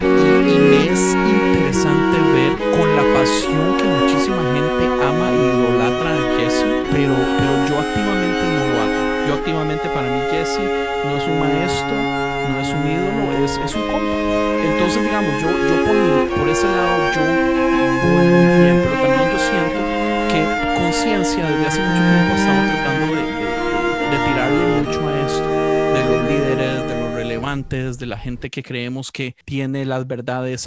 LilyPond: <<
  \new Staff \with { instrumentName = "violin" } { \time 4/4 \tempo 4 = 70 fis'8 gis'8 ais'4 fis'4 b'4 | cis''4 dis''2. | fis''2. f''4~ | f''1 |
dis''4 gis''2 g''4~ | g''8 gis''4. g''4 f''4~ | f''4 g''2 f''4~ | f''4 dis''2. | }
  \new Staff \with { instrumentName = "violin" } { \time 4/4 cis'4 fis'4 ais'4 gis'4 | fis'1~ | fis'4 gis'2.~ | gis'2.~ gis'8 ais'8 |
c''2 gis'4 cis''4 | c''1 | ais'2.~ ais'8 f'8 | ais'8 gis'8 g'2. | }
  \new Staff \with { instrumentName = "viola" } { \time 4/4 ais8 b8 cis'4 e'4 dis'4 | cis'4 b2 dis'4 | cis'4 dis'2 cis'4~ | cis'1 |
dis'2 f'2 | e'4 f'4 dis'2 | d'4 dis'2. | d'4 ais2. | }
  \new Staff \with { instrumentName = "cello" } { \time 4/4 fis2. gis4 | ais4 b4 b,4 b4 | ais4 c'2 cis'4~ | cis'4 cis2. |
gis2 cis'8 c'8 ais4 | c'4 f4 c'8 ais8 gis4 | ais4 dis8 f8 g8 dis8 ais4 | ais,4 dis2. | }
>>